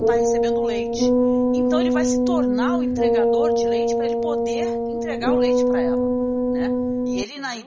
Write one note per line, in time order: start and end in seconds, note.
0.00 0.98 A#3
0.98 2.96 B3
2.96 5.21 A#3
5.24 7.23 B3